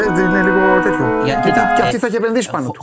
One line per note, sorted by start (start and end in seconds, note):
0.00 0.63 B2
0.00 1.28 D#4
0.00 1.29 F#4
0.00 1.27 B4
0.67 0.99 B3
0.99 1.30 A3
1.28 1.91 G#3
1.28 1.91 B3
1.28 1.91 G#4
1.28 1.91 F5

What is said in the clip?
ε, είναι λίγο τέτοιο. για, Γιατί κοίτα, και αυτή ε, θα έχει επενδύσει πάνω χω- του.